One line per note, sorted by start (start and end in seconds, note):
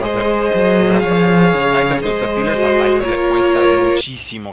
0.00 0.50 G#3
0.00 2.51 G#4
0.00 1.01 C5
0.00 0.98 D#5
0.54 1.04 F#3
0.98 1.54 F3
0.98 2.01 C#5
0.98 1.98 F5
1.54 2.02 C#3
2.01 3.02 G#3
2.01 3.01 C5
2.01 3.00 D#5
2.53 3.03 F#4
3.00 4.01 A#3
3.00 4.01 F4
3.00 4.01 A#4
3.00 4.00 C#5